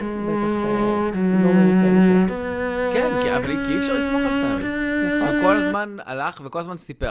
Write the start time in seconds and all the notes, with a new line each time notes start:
0.00 G#3
1.13 F#3
2.28 B3
3.45 C#4
4.61 D4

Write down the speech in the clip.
הוא בטח אה, לא מרוצה מזה. כן, כי, אבל כי אי אפשר לסמוך על סמי. נכון. כי הוא כל הזמן הלך וכל הזמן סיפר.